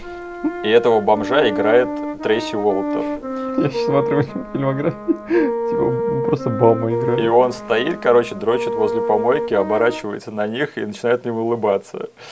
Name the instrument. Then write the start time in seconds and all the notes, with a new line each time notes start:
bassoon
0.00 F4
1.11 D4
2.18 D#4
2.67 D4
3.21 C4
3.71 A#3
4.27 G#3
5.32 A#3
6.36 C4
6.88 A#3
7.38 G#3
8.45 A#3
9.50 D#4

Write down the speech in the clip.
И этого бомжа играет Трейси Уолтер. Я сейчас смотрю в фильмографии. Типа просто Бама И играет. он стоит, короче, дрочит возле помойки, оборачивается на них и начинает им улыбаться.